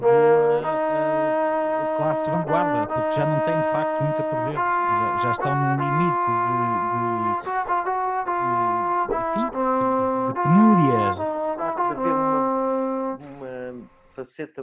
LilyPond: \new Staff \with { instrumentName = "trombone" } { \time 4/4 \tempo 4 = 145 ais4. dis'2~ dis'8~ | dis'2 d'4 dis'4~ | dis'2. f'4~ | f'4 fis'4 f'2~ |
f'2 fis'8 f'8 fis'4 | f'2 e'4 c'4~ | c'4 f'2 dis'4 | e'8 f'8 c'2. | }